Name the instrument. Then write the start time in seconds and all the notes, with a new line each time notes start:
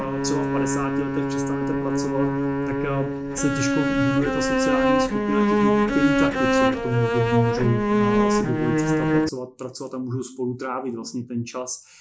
cello
0.00 C#3
3.37 C#4
4.24 C4
5.09 G#3
5.88 C#4
6.34 C4
6.73 A#3
7.62 G#3
8.43 D#3